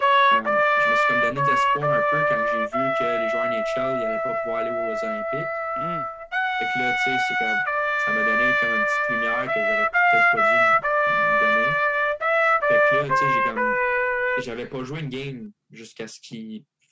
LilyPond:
\new Staff \with { instrumentName = "trumpet" } { \time 4/4 \tempo 4 = 133 cis''4 d''2 cis''4 | d''2 e''2~ | e''1~ | e''2 fis''2~ |
fis''4 d''2.~ | d''4 e''4 f''4 e''4 | d''2. e''4 | d''4 c''4 b'2 | }